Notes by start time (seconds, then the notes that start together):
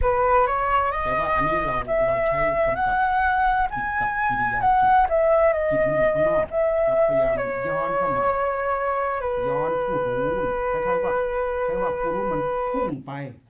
0.01 B4
0.46 C#5
0.91 D#5
1.86 E5
2.75 F#5
3.70 G#5
4.60 F#5
5.09 E5
5.53 D#5
6.50 E5
7.37 C#5
9.21 B4